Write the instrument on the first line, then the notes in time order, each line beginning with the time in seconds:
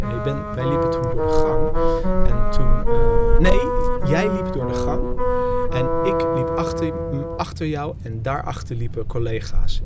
bassoon
0.02 G#3
0.57 E3
1.16 D#3
1.72 E3
2.02 F#3
2.28 G#3
2.84 A#3
3.42 B3
4.00 F#3
4.57 B2
5.16 B3
5.68 E3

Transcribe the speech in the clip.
hey ben, Wij liepen toen door de gang. En toen, nee, jij liep door de gang. En ik liep achter, achter jou en daarachter liepen collega's.